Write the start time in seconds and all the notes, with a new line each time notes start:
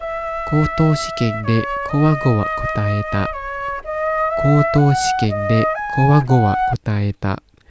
0.00 E5
1.43 C#5
1.89 D#5
3.32 C#5
3.84 D#5
4.30 E5
4.77 F#5
5.28 D#5
5.74 G#5
6.27 F#5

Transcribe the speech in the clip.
โคโตชิเกงเดโควาโกะโคตาเอตะโคโตชิเกงเดโควาโกะโคตาเอตะ